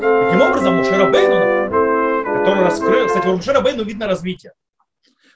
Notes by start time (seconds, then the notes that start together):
0.00 A3 C4 A4 F5
0.28 B3
0.58 C4 G4 E5
1.13 G3 B3 D5
1.40 F4
1.67 A3 C4 E4 C5
2.23 G#3 D4 F4 B4
2.53 E4
2.79 A3 C4 C5
3.07 F4 A4